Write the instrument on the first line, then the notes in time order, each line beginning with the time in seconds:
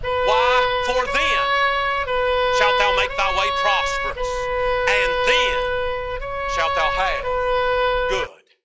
oboe
0.03 B4
1.06 C#5
2.06 B4
3.09 C#5
4.16 B4
6.20 C#5
7.23 B4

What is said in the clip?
Why? For then shalt thou make thy way prosperous, and then shalt thou have good